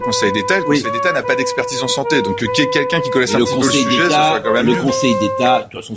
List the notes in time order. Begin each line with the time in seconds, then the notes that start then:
0.00 B4
0.81 C#5
1.21 B4
2.01 A#4
2.44 B4
3.26 A#4
3.42 B4
3.62 C#5
4.42 C5
4.63 A#4
4.86 C5